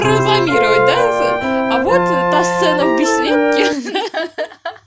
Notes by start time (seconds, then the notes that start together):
0.00 C3 E4 G4 C5
0.46 A3 F4 C5 F5
0.93 A#3 D5 G5
1.40 C4 E4 C5
1.87 F3 F4 A5
2.79 E4 G4 A#5
3.02 A4 A5
3.25 D4 D5 G5
3.32 A#4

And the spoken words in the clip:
прорекламировать, да? А вот та сцена в беседке.